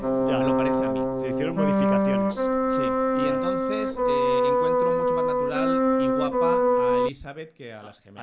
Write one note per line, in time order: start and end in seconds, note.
0.00 1.55 C3
1.55 2.34 G3
2.35 3.93 C4
3.95 5.51 B3
5.51 6.30 C4
6.30 7.09 B3